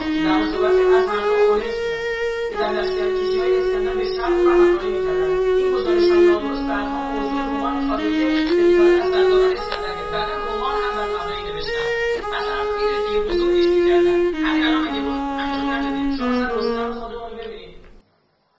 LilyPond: \new Staff \with { instrumentName = "viola" } { \time 4/4 \tempo 4 = 113 dis'4 fis'4 gis'4 ais'4~ | ais'8. gis'16 fis'2. | f'4 fis'2 f'4 | cis'2. dis'4 |
f'4 fis'4 gis'2~ | gis'2 ais'4 gis'4~ | gis'4 f'2 dis'4 | cis'2~ cis'8 b8 ais4 | }